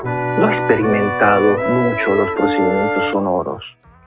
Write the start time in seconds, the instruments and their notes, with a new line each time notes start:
0.00 tuba B2, trombone D4, horn F#4, trumpet B4
0.80 tuba B3, trombone F#4, horn B4, trumpet D5
1.57 tuba C#4, trombone E4, trumpet E5
1.97 horn A4
2.36 trombone D4, tuba D4, trumpet F5